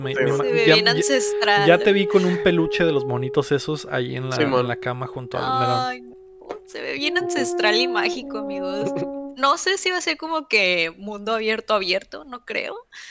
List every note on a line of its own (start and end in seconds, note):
0.00 3.52 G#4
3.52 7.01 F#4
7.01 8.18 F4
8.20 9.37 C#4